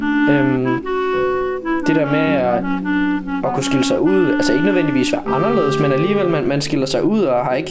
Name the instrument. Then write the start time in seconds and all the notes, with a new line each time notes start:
clarinet
0.00 D4
0.62 E4
0.83 F#4
1.61 E4
1.81 D4
2.01 C#4
2.43 B3
2.60 C#4
2.81 D4
3.23 C#4
3.41 B3
3.59 C#4
4.02 D4
5.23 G4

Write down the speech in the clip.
Øhm, det der med at at kunne skille sig ud. Altså ikke nødvendigvis være anderledes, men alligevel man, man skiller sig ud og har ikke